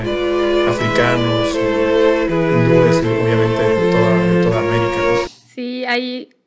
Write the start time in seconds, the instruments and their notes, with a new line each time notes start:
0.00 cello G#3, viola F4, violin B4 D5
0.78 viola E4, violin E5
1.16 violin D5
1.52 cello A3, violin A4 C5
2.27 cello E3, violin G#4 B4
3.02 cello A3, violin A4 C5
3.76 cello F3, viola F4
4.50 cello A#3, violin A#4 C#5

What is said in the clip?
En africanos, en hindúes y obviamente de toda, de toda América, ¿no? Sí, hay